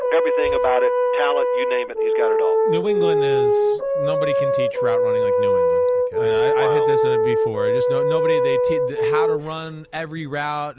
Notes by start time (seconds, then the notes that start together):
0.00 B4
1.95 A4
2.83 G#4
3.79 C#5
4.73 B4
6.12 A4
7.53 B4
8.94 A4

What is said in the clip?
everything about it, talent, you name it, he's got it all. New England is nobody can teach route running like New England. I guess. I, I've hit this in it before. Just no nobody they te- how to run every route.